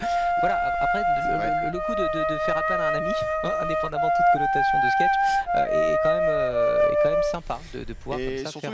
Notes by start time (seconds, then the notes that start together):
0.00 F5
1.72 D#5
3.94 F5
4.35 G5
5.45 F5
5.65 D#5
6.51 D5